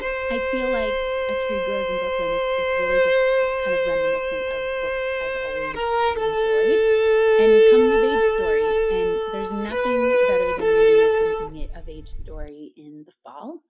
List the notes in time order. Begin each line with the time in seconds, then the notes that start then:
0.00 C5
5.74 A#4
6.16 A4
9.71 B4
10.59 A4